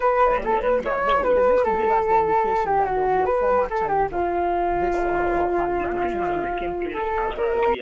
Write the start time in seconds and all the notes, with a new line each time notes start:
0.00 B4
0.44 A4
0.61 B4
0.84 C#5
1.23 B4
1.64 A4
2.65 G4
2.85 F#4
3.25 B4
3.70 A4
3.88 G4
4.11 F4
6.93 A4
7.37 A#4